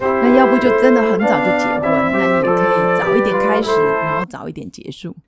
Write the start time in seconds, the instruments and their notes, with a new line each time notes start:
0.00 tuba C4, trombone E4, horn G4, trumpet C5
0.30 tuba B3
0.59 tuba A3, horn C5
1.18 tuba B3, trombone D4, horn D5, trumpet F5
1.82 tuba C4, trombone E4, trumpet E5
2.12 trombone G4, horn C5
2.42 tuba F3, trombone A4, trumpet D5
3.02 tuba G3, trombone G4, horn B4
3.32 trombone F4
3.62 tuba A3, trombone E4, horn A4, trumpet C5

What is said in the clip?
那要不就真的很早就结婚。那你也可以早一点开始，然后早一点结束。